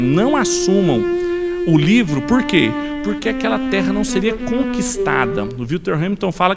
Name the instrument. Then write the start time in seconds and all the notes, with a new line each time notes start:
viola
0.00 F4
2.06 D4
3.22 C4
4.08 B3
4.23 A3
4.38 B3
4.95 G3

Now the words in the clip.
não assumam o livro, por quê? Porque aquela terra não seria conquistada. O Victor Hamilton fala